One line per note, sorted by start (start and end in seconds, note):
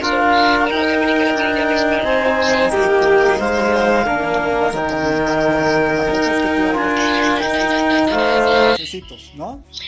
0.00 0.69 D4
0.00 0.69 F4
0.00 2.02 A#4
0.00 0.69 F5
0.69 4.05 D#4
0.69 1.34 D#4
0.69 2.04 G5
1.34 2.01 D4
2.03 2.70 C4
2.03 2.71 C5
2.03 2.70 G#5
2.70 3.40 A#3
2.70 3.38 G4
2.70 3.37 G5
3.38 4.06 G#3
3.38 4.04 C5
3.38 4.74 F5
4.04 4.73 A#3
4.04 4.73 D4
4.04 8.09 A#4
4.73 6.08 D#3
4.73 6.73 D#4
4.73 6.76 G5
6.10 6.75 D#4
6.73 7.42 D4
6.73 7.40 F4
6.73 7.39 G#5
7.39 8.75 D#4
7.39 8.09 D#4
7.39 8.07 G5
8.10 8.76 A3
8.10 8.76 C5
8.10 8.76 F5